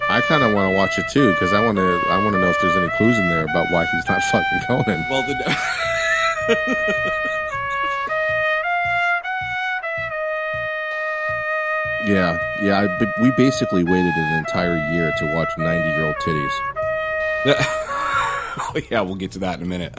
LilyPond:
\new Staff \with { instrumentName = "trumpet" } { \time 4/4 \tempo 4 = 104 d''4 e''4 d''4 cis''4 | d''4 e''4 fis''4 g''4 | fis''2 e''4 dis''4~ | dis''4 cis''4 dis''4 f''4 |
fis''4 e''8 dis''2~ dis''8~ | dis''1 | gis''4 e''2 dis''4 | cis''4 dis''2 cis''4 | }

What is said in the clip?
I kind of want to watch it too because I want to I want to know if there's any clues in there about why he's not fucking Conan. Well, the Yeah, yeah. I, we basically waited an entire year to watch 90 year old titties. oh, yeah, we'll get to that in a minute.